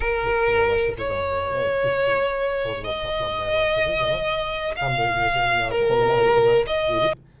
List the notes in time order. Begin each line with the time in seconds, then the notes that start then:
0.00 A#4
0.98 C#5
2.84 D#5
4.76 F5
5.70 A#4
6.66 D#5